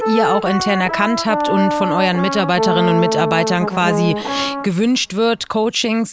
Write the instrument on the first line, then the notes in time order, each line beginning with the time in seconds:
trombone
0.00 A4
0.43 F#4
0.87 E4
1.28 D4
2.14 C#4
2.54 A3
3.58 G#3
3.69 F#3
3.82 G#3
4.26 C#4